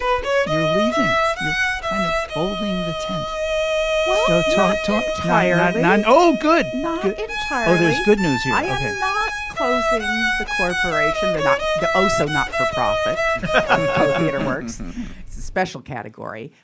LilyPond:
\new Staff \with { instrumentName = "violin" } { \time 4/4 \tempo 4 = 132 b'8 cis''8 dis''4 e''4 fis''4 | e''4 dis''2.~ | dis''1~ | dis''1 |
gis''2 a''4 gis''4~ | gis''4 e''4 fis''4 gis''8 fis''8 | e''8 dis''8 cis''8 dis''8 e''4 fis''8 e''8 | dis''4 e''8 dis''8 cis''2 | }